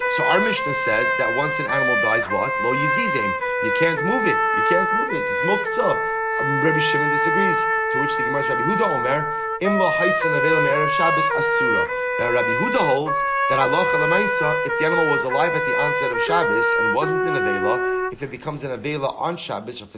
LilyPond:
\new Staff \with { instrumentName = "trumpet" } { \time 4/4 \tempo 4 = 106 b'4 c''2 d''4 | c''2 b'4 a'4~ | a'4 b'4 a'2~ | a'1~ |
a'4 dis''4 b'4 cis''4 | ais'4 b'2 cis''4 | b'2 ais'4 b'4~ | b'8 ais'16 gis'16 ais'4 fis'2 | }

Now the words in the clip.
So our Mishnah says that once an animal dies, what? Lo yizizim. You can't move it. You can't move it. It's muktzah. Um, Rabbi Shimon disagrees, to which the Gemara Rabbi Huda Omer, Imla Haisan Avela Me'erev Shabbos Asura. Now Rabbi Huda holds that Allah Lamaisa, if the animal was alive at the onset of Shabbos and wasn't in Avela, if it becomes an Avela on Shabbos, or for